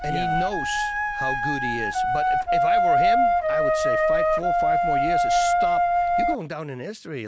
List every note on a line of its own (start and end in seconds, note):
0.00 0.49 F#5
0.50 1.93 G#5
1.93 2.42 F#5
2.46 3.41 F5
3.41 4.39 D#5
4.41 6.35 F5